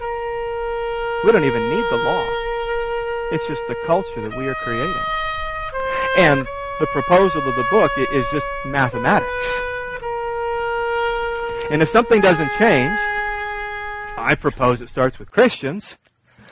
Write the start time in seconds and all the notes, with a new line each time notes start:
0.00 A#4
4.30 D#5
5.72 C5
6.44 C#5
8.92 B4
10.01 A#4
12.15 G#4